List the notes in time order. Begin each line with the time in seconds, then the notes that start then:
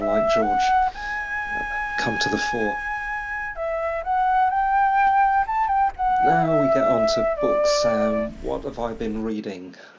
0.00 E5
0.42 F#5
0.94 G#5
3.55 E5
4.03 F#5
4.49 G5
5.47 A5
5.67 G5
5.96 F#5
6.43 E5
7.36 D5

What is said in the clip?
like George uh, come to the fore. Now we get on to books and what have I been reading?